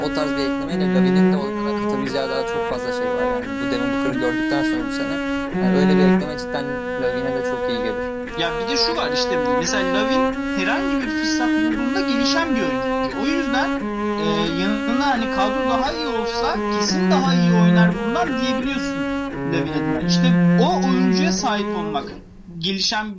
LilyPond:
\new Staff \with { instrumentName = "cello" } { \time 4/4 \tempo 4 = 87 cis'4 fis4 gis4 ais4 | b4 cis'4 dis'4 cis'4 | fis4 b2. | ais4 b4 c'4 cis'4 |
dis'4 cis'4 c'4 cis'4 | gis4 cis'4 c'4 ais4 | gis8 fis8 f4 ais8 c'8 cis'4 | cis8 dis8 f4 fis4 gis4 | }